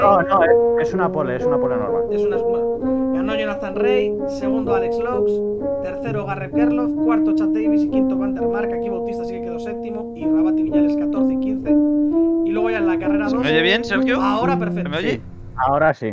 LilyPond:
\new Staff \with { instrumentName = "tuba" } { \time 4/4 \tempo 4 = 129 cis'4 ais4 fis4 b4 | ais8 gis8 ais4 c'4 cis'4 | gis4 cis'8 c'8 ais4 gis4 | cis'4 cis4 d'4 dis'4~ |
dis'8 d'8 c'4 ais2~ | ais2 dis'4 d'4 | c'4 d'4 e'4 f'8 e'8 | d'8 c'8 ais4 c'4 f4 | }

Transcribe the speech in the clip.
No, no, es, es una pole, es una pole normal. Es una, bueno, ganó Jonathan Rey, segundo Alex Laux, tercero Garrett Gerloff, cuarto Chad Davis y quinto Van der Mark. Aquí Bautista sí que quedó séptimo y Rabat y Viñales 14 y 15. Y luego ya en la carrera ¿Se 2. me oye bien, Sergio? Ahora ¿Se perfecto. me oye? Sí. Ahora sí.